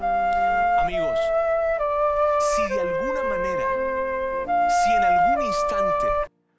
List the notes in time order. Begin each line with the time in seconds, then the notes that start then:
0.00 F5
0.90 E5
1.78 D5
2.69 C5
4.46 F5
5.35 D5